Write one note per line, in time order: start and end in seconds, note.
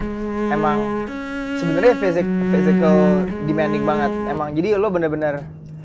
0.00 1.07 G#3
1.07 2.16 C#4
2.19 3.28 F#3
3.29 4.37 G#3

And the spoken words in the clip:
emang sebenarnya fisik physical demanding banget. Hmm. Emang jadi lo bener-bener